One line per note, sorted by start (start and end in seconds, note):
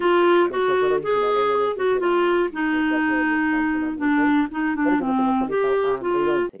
0.00 0.50 F4
0.50 1.00 F#4
1.02 1.76 G#4
1.76 1.99 F#4
1.99 2.49 F4
2.52 3.97 D#4
3.97 4.47 D4
4.50 4.75 D#4
4.75 5.00 D4
5.00 5.49 C4
5.49 5.99 G4
6.00 6.49 F4